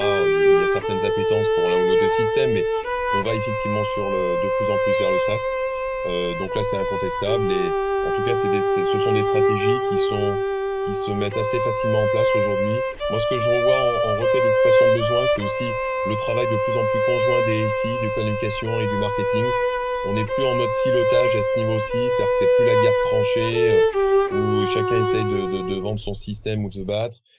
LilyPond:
\new Staff \with { instrumentName = "violin" } { \time 4/4 \tempo 4 = 74 g'4 a'2~ a'8 b'8 | c''1 | b'4 g'2.~ | g'2 c''2 |
d''4. c''4 d''8 c''4~ | c''2. b'4~ | b'4 c''2 b'4~ | b'4 a'8 g'8 fis'2 | }